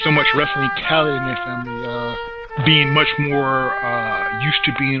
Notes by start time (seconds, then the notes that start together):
0.00 A4
0.39 G4
0.83 F4
1.65 A#4
2.49 A4
3.29 G4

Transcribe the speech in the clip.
so much wrestling talent in their family, uh, being much more uh, used to being